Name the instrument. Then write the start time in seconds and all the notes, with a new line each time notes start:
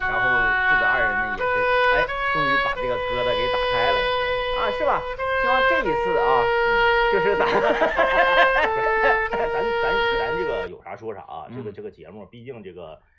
oboe
0.00 F#4
1.39 B4
2.07 C#5
2.75 B4
5.18 C5
5.84 A#4
7.95 C5
8.62 A4
9.29 A#4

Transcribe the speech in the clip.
然后父子二人呢，也是哎，终于把这个疙瘩给打开嗯，了。对对对，啊，是吧？希望这一次啊，嗯，就是咱不是，咱 咱咱咱这个有啥说啥啊，这个嗯这个节目，毕竟这个